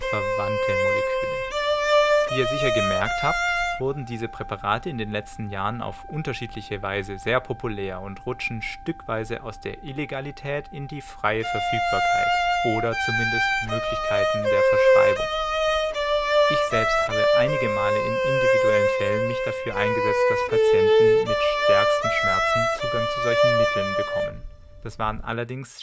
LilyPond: \new Staff \with { instrumentName = "violin" } { \time 4/4 \tempo 4 = 79 c''2 d''4 dis''4 | f''4 g''2.~ | g''1~ | g''2. f''4~ |
f''4 g''4 dis''4 c''4 | dis''4 d''4 e''8 d''8 c''4~ | c''2 b'4 a'4 | d''4 e''4 d''2 | }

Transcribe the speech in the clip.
verwandte Moleküle. Wie ihr sicher gemerkt habt, wurden diese Präparate in den letzten Jahren auf unterschiedliche Weise sehr populär und rutschen stückweise aus der Illegalität in die freie Verfügbarkeit oder zumindest Möglichkeiten der Verschreibung. Ich selbst habe einige Male in individuellen Fällen mich dafür eingesetzt, dass Patienten mit stärksten Schmerzen Zugang zu solchen Mitteln bekommen. Das waren allerdings